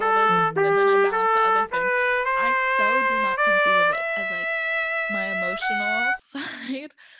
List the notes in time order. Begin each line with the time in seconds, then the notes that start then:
0.00 A4
0.56 G4
1.11 A4
1.71 B4
2.25 C5
3.37 D5
3.92 E5
5.60 F#5